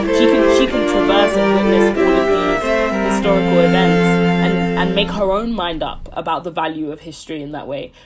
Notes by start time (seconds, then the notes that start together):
0.00 A3 E4 A4 C5
0.37 G4
0.70 A#3 D4 F4 D5
1.00 A3
1.30 G3 G4 A#4
1.62 F4 A4
1.94 C4 E4 G4 E5
2.28 A#3 D4
2.60 A3 C4 C5
2.91 G3 A#4
3.21 F3 A4 F5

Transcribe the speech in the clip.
She can she can traverse and witness all of these historical events and and make her own mind up about the value of history in that way.